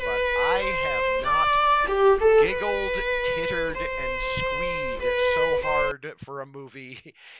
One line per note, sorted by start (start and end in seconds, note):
0.00 0.61 B4
0.61 1.23 C5
1.24 1.86 D5
1.87 2.18 G4
2.20 2.47 A4
2.47 3.72 B4
3.74 4.99 C5
4.99 5.62 B4
5.62 5.91 C5